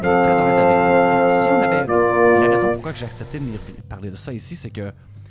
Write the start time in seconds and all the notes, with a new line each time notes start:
0.00 F3 C4 A4 F5
1.84 A#2 A#3 F4 D5